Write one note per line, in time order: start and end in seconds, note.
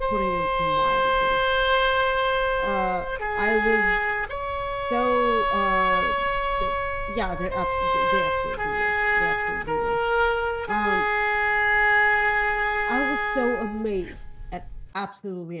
0.00 3.19 C5
3.19 4.27 G#4
4.29 7.50 C#5
7.50 8.57 C5
8.57 9.64 G#4
9.67 10.68 A#4
10.68 13.89 G#4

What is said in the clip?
putting it mildly. Uh I was so uh th- yeah, they're abs- they absolutely will. They absolutely will. Um I was so amazed at absolutely